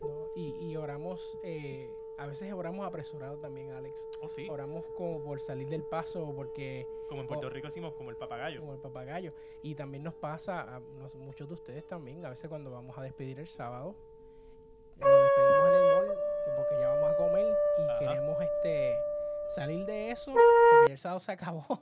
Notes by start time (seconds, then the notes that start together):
0.00 A4
15.01 C#5
16.07 D5
20.35 A#4